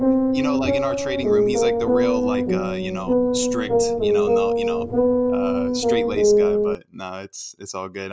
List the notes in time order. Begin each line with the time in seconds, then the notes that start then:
0.00 C4
0.64 C#4
1.23 G#3
1.54 A#3
1.85 B3
2.46 F#3
3.07 B3
3.69 A#3
3.99 G#3
4.27 A#3
4.92 B3
5.82 A#3
6.15 G#3